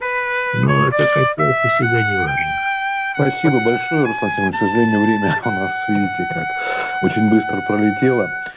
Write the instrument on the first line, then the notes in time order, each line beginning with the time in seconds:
trumpet
0.00 B4
0.67 C#5
0.91 D5
1.38 E5
1.82 F#5
2.27 G5
3.14 F#5
4.04 G#5
4.52 A5
5.42 F#5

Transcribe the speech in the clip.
Но это это всегда не важно. Спасибо большое, Руслан Семенович. К сожалению, время у нас, видите, как очень быстро пролетело.